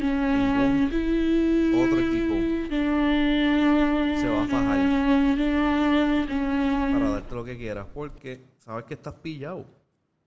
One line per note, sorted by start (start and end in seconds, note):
0.00 0.90 C#4
0.91 2.69 E4
2.69 4.48 D4
4.48 5.36 C#4
5.36 6.26 D4
6.28 7.17 C#4